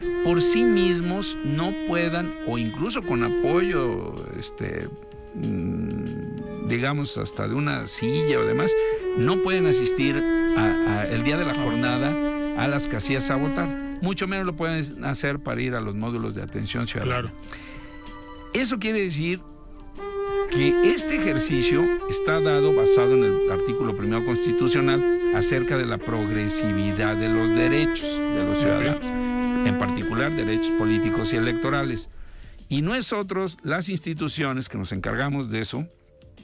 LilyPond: \new Staff \with { instrumentName = "viola" } { \time 4/4 \tempo 4 = 60 f'4 dis'2 f'4 | gis'1 | a'4 fis'4 e'4 d'4~ | d'4 cis'4 d'2~ |
d'1 | g'8 f'8 dis'8 f'8 g'2 | f'2 dis'4 e'4 | d'4 b4 e'2 | }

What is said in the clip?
por sí mismos no puedan o incluso con apoyo este digamos, hasta de una silla o demás, no pueden asistir el día de la jornada a las casillas a votar. Mucho menos lo pueden hacer para ir a los módulos de atención ciudadana. Eso quiere decir que este ejercicio está dado basado en el artículo primero constitucional acerca de la progresividad de los derechos de los ciudadanos, en particular derechos políticos y electorales. Y nosotros, las instituciones que nos encargamos de eso,